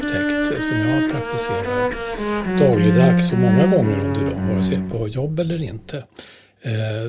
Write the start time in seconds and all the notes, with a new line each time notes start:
0.00 D4
0.56 D#4
1.10 A#3
1.64 B3
1.92 A#3
2.17 G#3
2.45 F#3
2.75 F3
3.31 F#3
3.82 C#3
4.36 F#2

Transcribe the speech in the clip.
upptäckt, som jag praktiserar dagligdags och många gånger under dagen, vare sig på jobb eller inte, eh,